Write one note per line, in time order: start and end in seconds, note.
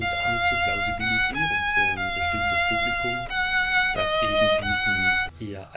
0.00 0.99 F5
0.99 1.32 F#5
1.34 1.96 G#5
1.96 3.28 F5
3.29 3.95 F#5
3.95 4.61 D#5
4.62 5.27 F#5